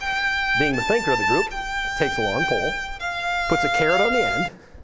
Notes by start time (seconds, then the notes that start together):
0.00 G5
0.73 A5
1.50 G5
2.99 F5